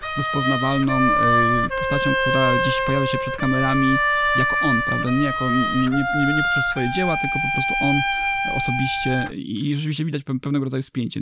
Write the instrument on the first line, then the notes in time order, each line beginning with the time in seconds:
oboe
0.02 D#5
0.87 D5
1.69 C5
3.38 D5
5.05 D#5
5.91 F5
6.75 G5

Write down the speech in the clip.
rozpoznawalną, e, postacią, która gdzieś pojawia się przed kamerami jako on, prawda? Nie jako, nie, nie, nie poprzez swoje dzieła, tylko po prostu on osobiście i rzeczywiście widać pewnego rodzaju spięcie.